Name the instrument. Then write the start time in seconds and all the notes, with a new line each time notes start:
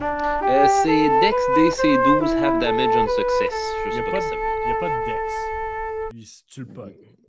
flute
0.00 D4
0.41 G4
0.87 A4
1.30 B4
1.77 C5
2.20 E4
2.64 A4
3.06 B4
3.50 A4